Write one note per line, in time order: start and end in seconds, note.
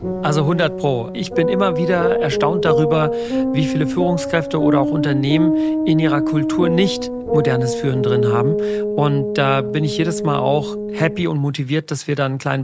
0.02 1.30 F#3
1.30 1.96 B3
1.99 2.30 A#3
2.30 2.63 G#3
2.65 3.29 A#3
3.29 3.95 C4
3.97 4.57 C#4
4.57 5.23 D4
5.29 6.60 D#4
6.60 7.26 B3
7.26 7.91 A#3
7.91 11.21 G#3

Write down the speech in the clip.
Also 100 Pro. Ich bin immer wieder erstaunt darüber, wie viele Führungskräfte oder auch Unternehmen in ihrer Kultur nicht modernes Führen drin haben. Und da bin ich jedes Mal auch happy und motiviert, dass wir da einen kleinen